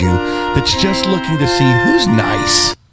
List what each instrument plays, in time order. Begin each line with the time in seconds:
0.00 double bass D4, saxophone F4, oboe A#4 A#5
0.70 saxophone C4, double bass E4, oboe C5
1.37 saxophone F4, double bass F4, oboe A5
2.05 double bass D4, oboe D5 A#5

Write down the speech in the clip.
you that's just looking to see who's nice.